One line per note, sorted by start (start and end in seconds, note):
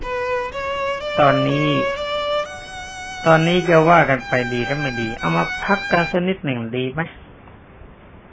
0.02 0.51 B4
0.51 1.00 C#5
1.00 1.49 D5
1.49 1.96 C#5
1.96 2.45 D5
2.45 4.17 F#5
4.19 5.17 G5
5.17 5.64 F#5
5.64 6.13 G5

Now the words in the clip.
ตอนนี้ตอนนี้จะว่ากันไปดีหรือไม่ดี เอามาพักกันสักนิดหนึ่งดีไหม